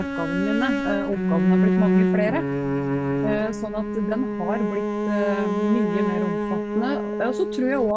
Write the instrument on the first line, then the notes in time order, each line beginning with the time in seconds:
cello
0.00 C#4
1.14 F#3
2.27 C#3
3.38 G#3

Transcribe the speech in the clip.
oppgavene mine. Uh, oppgavene har blitt mange flere. Eh, sånn at den har blitt eh, mye mer omfattende. Og så tror jeg òg